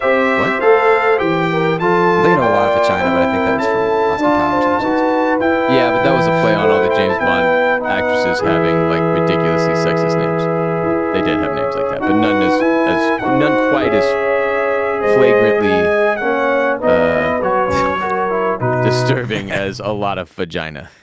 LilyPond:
<<
  \new Staff \with { instrumentName = "trumpet" } { \time 4/4 \tempo 4 = 100 e''4 f''4 g''4 a''4 | g''2 a''2~ | a''4 g''2 fis''8 g''16 a''16 | g''4 fis''4 e''2~ |
e''1 | fis''4 gis''4 fis''4 e''4~ | e''4 dis''4 gis''4 fis''4 | dis''4 cis''2 b'4 | }
  \new Staff \with { instrumentName = "horn" } { \time 4/4 c''2~ c''8 ais'8 a'4 | d''4 c''8 ais'8 a'4 d''8 c''8 | b'2. c''4 | b'1~ |
b'2. cis''4 | b'4. ais'8 c''4 cis''4~ | cis''4 c''4 dis''4 cis''4 | b'2 ais'4 fis'4 | }
  \new Staff \with { instrumentName = "trombone" } { \time 4/4 g'4 a'4 g'4 f'4~ | f'4 e'2 f'4 | fis'4 e'2.~ | e'4 dis'4 gis'2~ |
gis'1 | fis'4 e'4 fis'4 gis'4~ | gis'2. cis'4 | dis'8 e'8 fis'8 cis'8 fis'8 e'8 dis'4 | }
  \new Staff \with { instrumentName = "tuba" } { \time 4/4 c'4 a4 e4 f4 | ais4 c'4 cis'4 d'4 | dis'4 e'4 e4 a4 | b2 e2~ |
e2 e'8 dis'8 cis'4 | dis'4 e'4 dis'4 cis'4~ | cis'4 gis2 ais4 | b4 fis2 b,4 | }
>>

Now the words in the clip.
What? I'm thinking of a lot of China, but I think that was from Austin Powers, not James Bond. Yeah, but that was a play on all the James Bond actresses having like ridiculously sexist names. They did have names like that, but none as as none quite as flagrantly uh, disturbing as a lot of vagina.